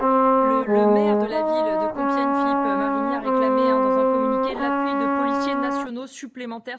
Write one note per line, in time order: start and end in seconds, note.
0.00 0.65 C4
0.65 1.30 G#3
1.30 1.94 D#4
1.94 3.23 C#4
3.23 4.53 C4
4.58 5.87 C#4